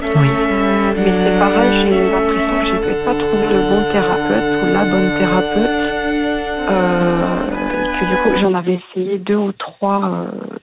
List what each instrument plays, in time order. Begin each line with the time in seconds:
0.00 cello A3, viola C#4, violin A4 E5
0.48 cello G3
0.95 cello F#3, viola D4, violin F#5
1.43 cello G3
1.88 cello A3, viola C#4, violin E5
2.81 cello D3, viola D4, violin F#5
5.66 cello D4
6.57 cello C4
7.51 cello B3, violin B4 G#5